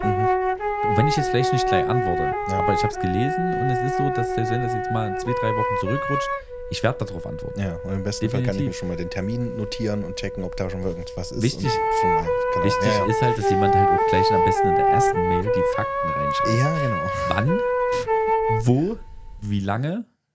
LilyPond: \new Staff \with { instrumentName = "flute" } { \time 4/4 \tempo 4 = 103 fis'4 gis'4 fis'2 | gis'4 fis'2.~ | fis'4 b'4 cis''4 b'4~ | b'1~ |
b'1 | a'4 b'4. a'8 g'4 | a'4 g'4 a'8 b'8 cis''4~ | cis''2 b'4 a'4 | }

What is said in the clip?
Mhm. Und wenn ich jetzt vielleicht nicht gleich antworte, Ja. aber ich habe es gelesen und es ist so, dass selbst wenn das jetzt mal zwei, drei Wochen zurückrutscht, ich werde darauf antworten. Ja, und im besten Fall kann ich Definitiv. mir schon mal den Termin notieren und checken, ob da schon irgendwas ist. Wichtig- mal, genau. Wichtig ja, ja. ist halt, dass jemand halt auch gleich am besten in der ersten Mail die Fakten reinschreibt. ja, genau. Wann, wo, wie lange,